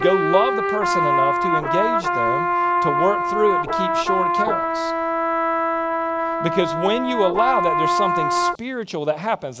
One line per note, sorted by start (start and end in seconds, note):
0.00 0.81 G4
0.81 1.62 F4
1.63 2.04 E4
2.04 3.67 F4
3.68 4.06 E4
4.06 4.47 F4
4.48 7.34 E4
7.36 8.55 F4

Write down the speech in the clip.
Go love the person enough to engage them, to work through it, to keep short accounts. Because when you allow that, there's something spiritual that happens.